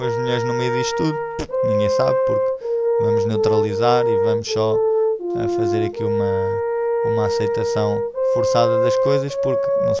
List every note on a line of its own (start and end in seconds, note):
0.00 1.47 A#4
1.49 2.60 C5
2.61 3.32 A#4
3.32 3.67 A4
3.67 4.41 A#4
4.46 5.19 A4
5.19 5.93 F4
5.93 8.13 A#4
8.13 9.25 C5
9.27 9.99 C#5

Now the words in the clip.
as mulheres no meio disto tudo? Ninguém sabe porque vamos neutralizar e vamos só uh, fazer aqui uma, uma aceitação forçada das coisas porque não se